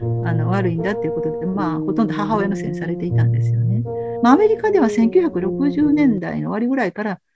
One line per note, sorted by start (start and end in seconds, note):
0.00 0.74 A#2
0.77 1.54 A#3
1.54 2.31 D#3
2.31 3.08 F3
3.09 3.85 A#2
3.85 4.62 A#3
4.62 4.99 G#3
4.99 5.38 F#3
5.40 5.78 F3
5.81 6.18 D#3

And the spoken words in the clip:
あの悪いんだっていうことで、まあ、ほとんど母親のせいにされていたんですよね。まあ、アメリカでは1960年代の終わりぐらいから